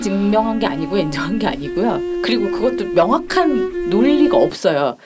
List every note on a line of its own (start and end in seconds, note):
0.00 1.63 C#4
1.63 3.27 F4
3.29 3.70 F#4
3.71 4.51 F4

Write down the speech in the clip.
증명한 게 아니고요, 인정한 게 아니고요. 그리고 그것도 명확한 논리가 없어요.